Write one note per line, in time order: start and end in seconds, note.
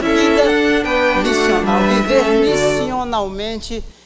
0.00 0.41 C#4
0.00 0.42 E4
0.00 0.83 A4
0.00 0.42 E5
0.43 2.06 D4
0.43 0.84 D4
0.43 0.84 F#5
0.83 1.24 B3
0.83 1.23 B4
0.83 1.24 G5
1.23 1.63 A3
1.23 1.64 F#4
1.23 1.64 F#5
1.63 2.04 G3
1.63 2.07 B4
1.63 2.47 E5
2.06 2.46 A3
2.06 2.47 C#4
2.06 2.92 A4
2.47 2.89 D3
2.47 2.89 F#4
2.47 2.87 D5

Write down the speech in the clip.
vida missional. Viver missionalmente